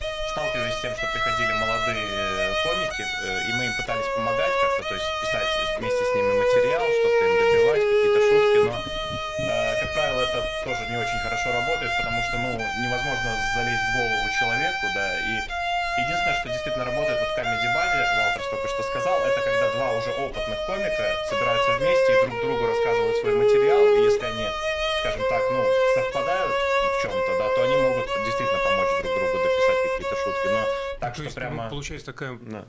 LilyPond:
\new Staff \with { instrumentName = "violin" } { \time 4/4 \tempo 4 = 62 dis''4 e''4 dis''4 fis''4 | cis''4 dis''4 b'4 ais'4 | gis'4 dis''2 f''4~ | f''4 g''2. |
f''4 dis''4 f''4 cis''4~ | cis''4 dis''4 cis''8 c''8 ais'4 | gis'4 dis''4 c''4 cis''4 | c''4 cis''4 c''4 cis''4 | }